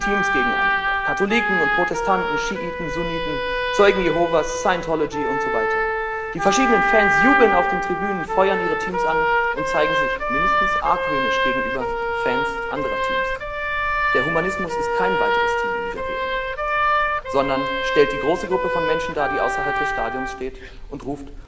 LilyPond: \new Staff \with { instrumentName = "oboe" } { \time 4/4 \tempo 4 = 94 g'2 gis'4 ais'4 | b'1 | a'2 g'2~ | g'4 a'4 ais'4 c''4 |
d''4 c''4. ais'4. | c''4 d''2 ais'4~ | ais'4 c''4 d''4 c''4~ | c''4 b'4 g'2 | }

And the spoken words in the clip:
Teams gegeneinander. Katholiken und Protestanten, Schiiten, Sunniten, Zeugen Jehovas, Scientology und so weiter. Die verschiedenen Fans jubeln auf den Tribünen, feuern ihre Teams an und zeigen sich mindestens argwöhnisch gegenüber Fans anderer Teams. Der Humanismus ist kein weiteres Team in dieser WM, sondern stellt die große Gruppe von Menschen dar, die außerhalb des Stadions steht und ruft,